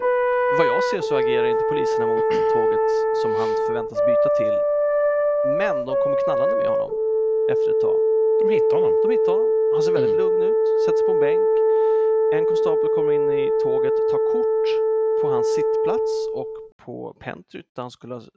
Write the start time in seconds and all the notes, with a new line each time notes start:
0.00 B4
0.98 A4
3.94 D5
5.88 C#5
6.88 A4